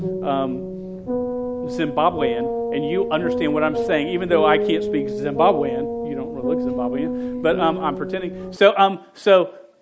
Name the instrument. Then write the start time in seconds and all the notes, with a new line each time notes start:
tuba
0.00 F#3
1.06 B3
2.15 A#3
3.21 B3
3.73 A#3
4.30 G#3
5.35 A#3
6.42 B3
7.50 F#3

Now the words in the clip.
um, Zimbabwean, and you understand what I'm saying, even though I can't speak Zimbabwean. You don't really look Zimbabwean, but um, I'm pretending. So um, so